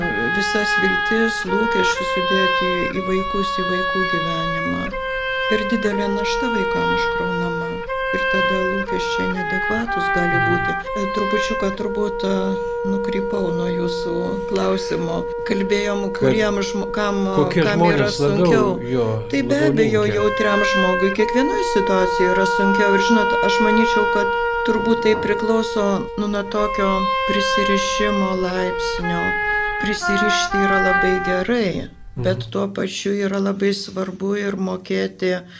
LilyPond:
\new Staff \with { instrumentName = "oboe" } { \time 4/4 \tempo 4 = 61 gis'4. ais'8 c''4 cis''4~ | cis''4 c''4 ais'2 | c''4 ais'8 gis'8 g'4 c''4 | ais'1~ |
ais'1~ | ais'8 c''4 ais'2~ ais'8~ | ais'2. c''4~ | c''4 ais'8 gis'4 f'8 g'4 | }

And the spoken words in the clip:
visas viltis, lūkesčius sudėti į vaikus, į vaikų gyvenimą. Per didelė našta vaikam užkraunama. Ir tada lūkesčiai nedekvatus gali mhm. būti. E, trupučiuką turbūt e, nukrypau nuo jūsų klausimo. Kalbėjom, kuriem, žmo, kam, kam yra sunkiau. Labiau, jo, tai be abejo, jautriam žmogui kiekvienoje situacijoje yra sunkiau. Ir žinot, aš manyčiau, kad Turbūt tai priklauso nu, nuo tokio prisirišimo laipsnio. Prisirišti yra labai gerai, bet tuo pačiu yra labai svarbu ir mokėti